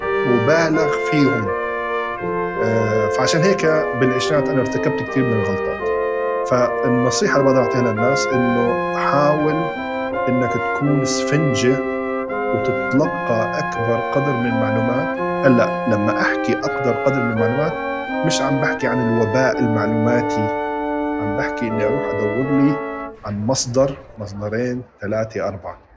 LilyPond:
<<
  \new Staff \with { instrumentName = "trumpet" } { \time 4/4 \tempo 4 = 83 d''4 f''4 d''4 c''4~ | c''4 d''4 dis''2~ | dis''4 d''4 c''4 f''8 g''8 | gis''4 g''4 f''4 e''4~ |
e''4 f''4 gis''4 g''4~ | g''4 gis''4. g''8 f''4 | g''2 a''4 fis''4~ | fis''2 e''2 | }
  \new Staff \with { instrumentName = "horn" } { \time 4/4 ais'4 c''4. ais'8 a'8 ais'8 | c''4 gis'8 g'4 a'8 ais'4 | c''4 ais'4 g'4 c''4~ | c''4 cis''8 c''4 ais'8 c''4~ |
c''2. cis''4 | c''2. cis''4~ | cis''4 c''8 ais'8 a'2~ | a'2 b'4 a'4 | }
  \new Staff \with { instrumentName = "trombone" } { \time 4/4 g'4 f'2.~ | f'2 dis'4 g'4 | f'2 e'4 f'4~ | f'4. e'8 f'4 g'4~ |
g'4 c'4 f'2 | e'4 f'4. g'8 gis'4 | ais'8 cis'8 dis'4 e'4 d'4~ | d'2. cis'4 | }
  \new Staff \with { instrumentName = "tuba" } { \time 4/4 g4 a4 ais4 f8 g8 | a4 b4 c'4 g4 | a4 ais4 c'8 ais8 gis8 g8 | f4 ais8 c'8 cis'4 c'4~ |
c'4 gis8 g8 f4 ais4 | c'4 f4 dis'4 cis'4 | ais4 c'4 cis'4 d'4~ | d'2 gis4 a4 | }
>>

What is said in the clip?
مبالغ فيهم. آه، فعشان هيك بالعشرينات أنا ارتكبت كثير من الغلطات. فالنصيحة اللي بقدر أعطيها للناس إنه حاول إنك تكون اسفنجه وتتلقى أكبر قدر من المعلومات. هلأ لما أحكي أقدر قدر من المعلومات مش عم بحكي عن الوباء المعلوماتي. عم بحكي إني أروح أدور لي عن مصدر مصدرين ثلاثة أربعة.